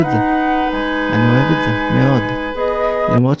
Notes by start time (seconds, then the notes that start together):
0.00 D#4 B4 F#5
0.72 G#3 G#5
2.53 B3 G#4 D#5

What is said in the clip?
את זה. אני אוהב את זה, מאוד. למרות